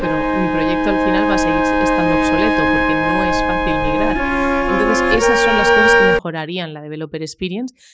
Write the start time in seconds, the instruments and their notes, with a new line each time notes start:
0.00 bassoon G#3, cello D#4, flute C5, oboe G#5
4.14 bassoon C#4, cello F4, flute C#5
4.65 bassoon C4
5.17 bassoon A#3, cello A#4, oboe G5